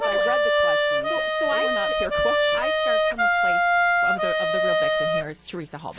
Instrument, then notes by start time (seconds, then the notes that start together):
clarinet
0.00 D5
1.02 D#5
2.10 D5
2.60 D#5
3.17 F5
4.17 D#5